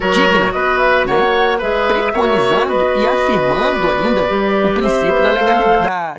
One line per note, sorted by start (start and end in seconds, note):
0.00 0.54 F#3
0.00 1.59 F#4
0.00 0.52 A#4
0.00 0.52 C#5
0.52 1.07 B3
0.52 1.06 B4
0.52 0.78 D#5
0.78 1.04 E5
1.06 1.62 A#3
1.06 1.58 C#5
1.06 1.59 F#5
1.58 2.13 G#3
1.58 2.14 G#4
1.58 2.11 B4
1.58 2.67 E5
2.13 2.66 A#3
2.13 4.27 F#4
2.13 2.67 C#5
2.67 4.29 B3
2.67 4.82 B4
2.67 3.73 D#5
3.73 4.80 D5
4.27 4.79 G3
4.27 5.34 G4
4.79 5.06 C4
4.79 5.88 C5
4.79 5.35 E5
5.07 5.34 B3
5.35 5.88 A3
5.35 5.88 A4
5.35 5.88 F5